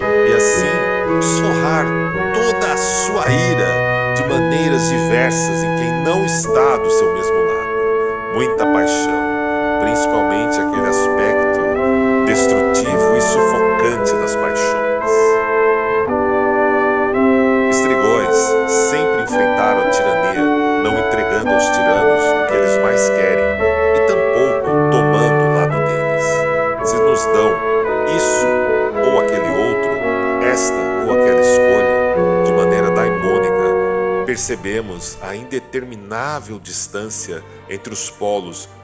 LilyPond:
<<
  \new Staff \with { instrumentName = "trumpet" } { \time 4/4 \tempo 4 = 56 dis''4 cis''2 dis''4 | gis''2 cis''2 | fis''2 d''4 e''4 | d''8 c''8 b'4 c''4 d''4 |
e''4 fis''4 g''4 fis''4 | g''8 fis''8 e''2 d''4 | e''4 cis''4 b'4 e''4~ | e''4 dis''4 cis''2 | }
  \new Staff \with { instrumentName = "horn" } { \time 4/4 b'2 ais'4 b'4~ | b'2 a'2~ | a'2 g'2 | a'4 b'4 a'4 g'4~ |
g'4 a'4 b'4 a'4 | d''2 cis''4 a'4 | b'4 a'4 fis'4 b'8 gis'8 | fis'2 gis'4 fis'4 | }
  \new Staff \with { instrumentName = "trombone" } { \time 4/4 gis'2 fis'2 | e'1 | d'2. c'8 b8 | a4 e'2 d'4 |
c'2 d'8 e'8 fis'8 e'8 | d'4 b'4 a'8 g'8 fis'4 | e'2 dis'4 e'4 | cis'4 b2 ais4 | }
  \new Staff \with { instrumentName = "tuba" } { \time 4/4 gis8 fis8 e4 fis4 b,4 | e2 a2 | d'2 b4 c'4 | fis4 gis4 a4 b4 |
c'4 a4 b8 cis'8 d'8 cis'8 | b8 a8 g4 a4 d4 | gis4 a4. b16 a16 gis8 cis'8 | ais4 b4 f4 fis4 | }
>>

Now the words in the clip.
e assim desforrar toda a sua ira de maneiras diversas em quem não está do seu mesmo lado. Muita paixão, principalmente aquele aspecto destrutivo e sufocante das paixões. Estrigóis sempre enfrentaram a tirania não entregando aos tiranos o que eles mais querem e tampouco tomando o lado deles. Se nos dão isso ou aquele outro, esta ou aquela escolha, de maneira daimônica, percebemos a indeterminável distância entre os polos